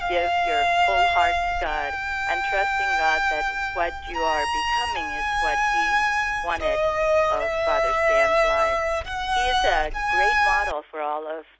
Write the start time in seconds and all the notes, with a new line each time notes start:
0.00 F5
1.67 G5
4.14 A#5
4.95 G#5
6.60 D#5
7.39 E5
9.04 F#5
9.93 G#5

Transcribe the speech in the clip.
give your whole heart to God and trusting God that what you are becoming is what he wanted of Father Stan's life he is a great model for all of